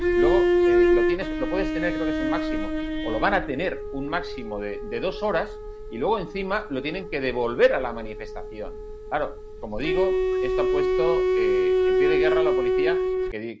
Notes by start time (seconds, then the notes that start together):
0.00 F4
1.21 D#4
3.49 G#4
9.83 F#4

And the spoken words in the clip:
luego eh, lo tienes, lo puedes tener, creo que es un máximo, o lo van a tener un máximo de, de, dos horas, y luego encima lo tienen que devolver a la manifestación. Claro, como digo, esto ha puesto eh, en pie de guerra a la policía que,